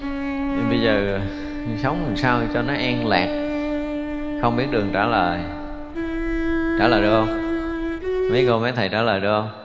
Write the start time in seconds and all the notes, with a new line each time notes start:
0.00 C#4
1.05 D4
5.94 E4
8.01 F#4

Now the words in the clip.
bây giờ sống làm sao cho nó an lạc? Không biết đường trả lời. Trả lời được không? Mấy cô, mấy thầy trả lời được không?